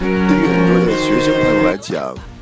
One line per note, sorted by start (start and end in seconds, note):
0.00 0.42 F#3
0.00 0.87 C#4
0.00 1.72 F#4
0.00 0.87 A#4
0.43 0.87 F3
0.87 1.72 D#3
0.87 1.72 D#4
0.87 1.72 C5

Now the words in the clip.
对于很多的学生朋友来讲，